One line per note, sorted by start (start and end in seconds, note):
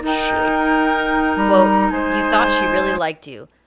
0.00 2.97 D#4
0.00 1.36 D#4
0.00 1.93 A#4
0.00 1.37 G5
1.36 1.90 G3
1.36 1.90 A#5
1.90 2.98 G#3
1.90 2.99 C5
1.90 2.98 G#5